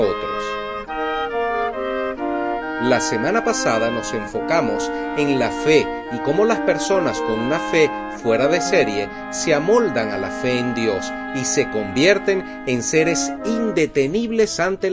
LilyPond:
<<
  \new Staff \with { instrumentName = "flute" } { \time 4/4 \tempo 4 = 139 dis''2 g''4 f''4 | dis''4 f''4 g''2~ | g''4 gis''4 f''2~ | f''2 g''2~ |
g''4 gis''2 f''4~ | f''4 dis''2.~ | dis''1~ | dis''2 f''4 dis''4 | }
  \new Staff \with { instrumentName = "oboe" } { \time 4/4 c''2 dis''4 d''4 | c''4 ais'2. | c''2 ais'2~ | ais'1 |
c''2. gis'4~ | gis'1~ | gis'1~ | gis'1 | }
  \new Staff \with { instrumentName = "clarinet" } { \time 4/4 gis'2 ais'4. gis'8 | g'4 f'4 dis'2~ | dis'2 d'2~ | d'2 dis'2~ |
dis'2. cis'4~ | cis'4 c'2.~ | c'1~ | c'2 cis'4 dis'4 | }
  \new Staff \with { instrumentName = "bassoon" } { \time 4/4 gis2 dis4 ais4 | c'4 d'4 dis'2 | c'4 gis4 ais2~ | ais2 dis'4 d'4 |
c'8 ais8 gis2 cis8 dis8 | f8 cis8 gis2.~ | gis1~ | gis2 cis'4 c'4 | }
>>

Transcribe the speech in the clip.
otros. La semana pasada nos enfocamos en la fe y cómo las personas con una fe fuera de serie se amoldan a la fe en Dios y se convierten en seres indetenibles ante